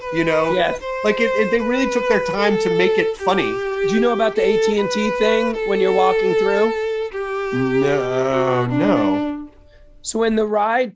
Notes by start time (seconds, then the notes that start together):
0.00 B4
0.80 C5
1.58 B4
2.36 A4
3.18 G4
4.35 A4
4.77 B4
5.53 A4
7.11 G4
8.32 F#4
8.68 D4